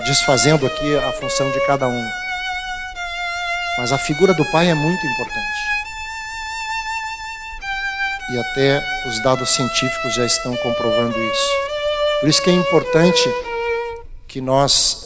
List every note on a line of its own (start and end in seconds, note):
0.00 0.58 F5
0.61 1.19 D#5
1.21 1.78 C#5
1.78 2.95 F#5
2.95 4.10 F5
4.10 4.38 F#5
4.38 4.67 G#5
4.68 5.26 A5
5.29 5.84 G#5
5.84 7.59 A5
7.61 8.19 G5
8.19 9.33 F#5
9.33 10.50 E5
10.52 11.10 D5
11.10 11.68 C#5
11.68 12.26 D5
12.30 12.83 C#5
12.83 13.42 B4
13.43 14.01 A#4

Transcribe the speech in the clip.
desfazendo aqui a função de cada um. Mas a figura do pai é muito importante. E até os dados científicos já estão comprovando isso. Por isso que é importante que nós